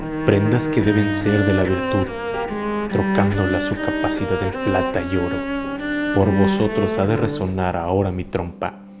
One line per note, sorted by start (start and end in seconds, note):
0.00 0.83 D#3
0.84 1.24 D#4
1.24 1.66 D4
1.68 2.07 C4
2.07 2.48 A#3
2.48 2.90 G#3
2.90 3.31 G3
3.33 3.75 D4
3.76 4.17 D#4
4.17 4.53 A#3
4.53 4.94 C4
4.97 5.79 C#4
5.79 6.21 D4
6.24 6.62 G3
6.62 7.03 A3
7.04 7.45 D3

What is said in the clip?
prendas que deben ser de la virtud, trocándola su capacidad en plata y oro. Por vosotros ha de resonar ahora mi trompa,